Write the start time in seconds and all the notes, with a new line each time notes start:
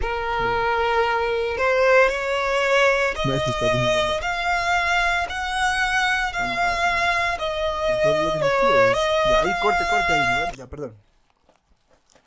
0.01 A#4
1.57 C5
2.09 C#5
3.15 D#5
4.21 F5
5.29 F#5
6.33 F5
7.38 D#5
8.41 C#5
8.93 D#5
9.44 F5